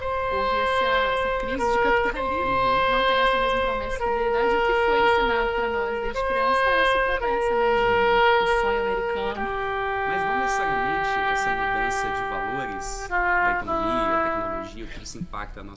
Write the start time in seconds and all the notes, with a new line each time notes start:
0.00 C5
1.58 A#4
2.15 C5
3.99 A#4
6.14 C5
7.20 A#4
9.35 G4
13.09 F4
13.66 E4